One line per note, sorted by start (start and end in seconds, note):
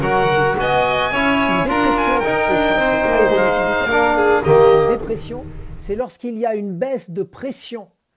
0.00 0.55 F#3
0.00 1.12 F#4
0.00 0.56 A#4
0.00 0.56 F#5
0.59 1.11 B3
0.59 1.12 D#5
0.59 1.69 G#5
1.11 1.67 C#4
1.11 1.67 E4
1.11 1.67 C#5
1.67 2.23 D4
1.67 2.22 F4
1.67 2.78 A#4
1.67 1.97 A#5
1.97 2.19 G#5
2.19 2.49 D#4
2.19 3.89 D#4
2.19 3.30 G5
2.49 2.75 D4
2.75 3.03 C4
2.75 3.88 C5
3.04 3.32 A#3
3.32 3.85 G#3
3.32 4.43 F5
3.85 4.40 A#3
3.85 4.44 D4
3.85 4.16 A#4
4.16 4.44 G#4
4.43 5.01 D#3
4.43 4.99 A#3
4.43 4.99 G4
4.43 4.98 D#5